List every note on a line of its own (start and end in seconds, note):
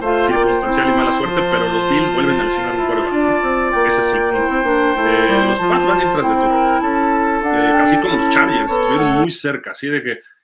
0.00 0.31 A3
0.00 0.63 F4
0.00 0.30 C5
0.00 0.28 F5
0.28 0.62 A#3
0.28 0.46 D5
0.28 1.21 G5
0.46 3.09 C5
0.62 1.23 C4
0.62 1.25 E4
1.23 2.47 F3
1.23 4.35 F4
1.23 3.71 A5
2.47 2.77 F4
2.77 3.08 E4
3.10 3.41 D4
3.10 4.33 D5
3.41 3.72 C4
3.71 4.48 A#3
3.71 5.56 G5
4.33 4.64 E4
4.33 6.49 C5
4.48 4.63 C4
4.63 4.94 A#3
4.63 4.95 D4
4.95 5.27 A3
4.95 5.57 E4
5.27 5.58 G3
5.57 6.20 F3
5.57 6.19 F4
5.57 6.19 A5
6.19 6.81 C4
6.19 7.43 E4
6.19 6.80 G5
6.50 6.81 A#4
6.80 7.41 C#4
6.80 8.66 A4
6.80 7.42 A5
7.41 8.03 D4
7.41 8.04 D4
7.41 7.72 F#5
7.72 8.03 G5
8.04 8.67 C#4
8.04 8.65 E4
8.04 8.96 A5
8.66 8.97 B3
8.66 9.24 A4
8.66 9.24 C#5
8.96 9.24 A3
8.96 9.24 F#5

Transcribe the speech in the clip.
circunstancial y mala suerte, pero los Bills vuelven a lesionar un coreback, ¿no? Ese es el punto. Eh, los Pats van a ir tras de Tua. Eh, así como los Chargers estuvieron muy cerca, así de que